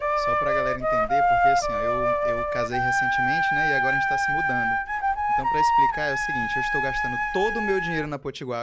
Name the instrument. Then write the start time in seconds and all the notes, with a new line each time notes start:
flute
0.00 D5
0.80 D#5
1.08 F5
1.61 D5
2.71 G5
4.86 G#5
5.00 G5
5.15 G#5
5.43 A#5
5.91 G#5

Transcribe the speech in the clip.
Só para a galera entender, porque assim, ó, eu, eu casei recentemente, né? E agora a gente está se mudando. Então, para explicar, é o seguinte: eu estou gastando todo o meu dinheiro na Potiguar